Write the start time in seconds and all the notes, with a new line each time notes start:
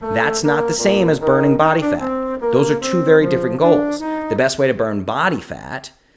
0.01 A3
0.43 A#3
0.77 A#2
1.19 D#3
1.59 D#4
1.80 D4
1.99 C4
2.40 A#3
2.80 C4
3.19 F3
3.60 D4
3.99 D#4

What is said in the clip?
That's not the same as burning body fat. Those are two very different goals. The best way to burn body fat,